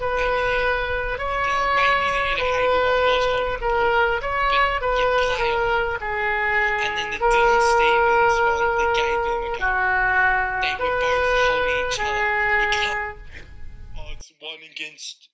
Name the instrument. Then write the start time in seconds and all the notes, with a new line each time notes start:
oboe
0.00 B4
1.18 C#5
2.38 B4
3.61 A#4
4.21 C#5
4.81 B4
5.38 A#4
6.01 G#4
7.19 A#4
9.59 F#4
10.78 B4
11.97 G#4